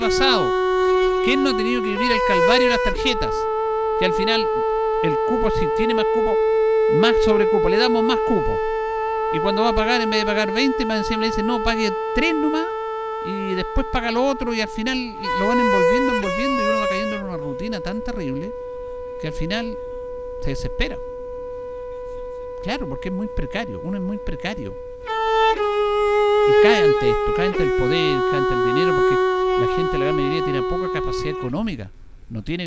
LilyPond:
\new Staff \with { instrumentName = "violin" } { \time 4/4 \tempo 4 = 61 fis'2 b'4 a'4~ | a'1~ | a'1~ | a'2.~ a'8 b'8~ |
b'8 cis''4 b'2~ b'8~ | b'1~ | b'4. a'8 gis'2 | fis'1 | }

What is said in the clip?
pasado? ¿Quién no ha tenido que vivir el calvario de las tarjetas? Que al final el cupo, si tiene más cupo, más sobre cupo, le damos más cupo. Y cuando va a pagar, en vez de pagar 20, más encima le dice, no, pague 3 nomás y después paga lo otro y al final lo van envolviendo, envolviendo y uno va cayendo en una rutina tan terrible que al final se desespera. Claro, porque es muy precario, uno es muy precario. Y cae ante esto, cae ante el poder, cae ante el dinero, porque la gente, la gran mayoría, tiene poca capacidad económica, no tiene